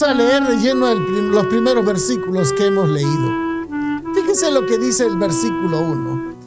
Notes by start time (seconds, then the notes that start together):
0.00 C#4
0.67 F#4
2.34 G4
2.99 E4
3.67 D4
4.01 E4
4.33 F#4
5.00 E4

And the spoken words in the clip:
a leer de lleno los primeros versículos que hemos leído. Fíjese lo que dice el versículo 1.